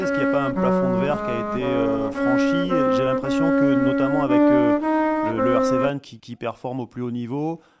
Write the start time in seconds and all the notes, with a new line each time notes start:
0.00 C#4
0.55 F#3
1.08 G#3
1.59 C#3
2.13 C#4
2.68 C4
3.21 C#4
4.27 D4
4.80 D#4
5.35 C4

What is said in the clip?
Est-ce qu'il n'y a pas un plafond de verre qui a été euh, franchi? J'ai l'impression que notamment avec euh, le, le RC Van qui, performe au plus haut niveau,